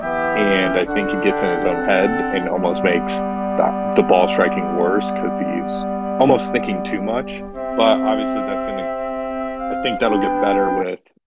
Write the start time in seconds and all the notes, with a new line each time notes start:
0.00 E3 B3 G4 E5
0.43 C#4
0.82 D3 D4 F#4 F#5
1.27 G4
1.68 C4 A4
2.50 G3 B3 G4 D5
7.52 C4 E5
9.58 F5
9.98 B3 D4 G5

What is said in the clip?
And I think he gets in his own head and almost makes that the ball striking worse because he's almost thinking too much. But obviously, that's going to, I think that'll get better with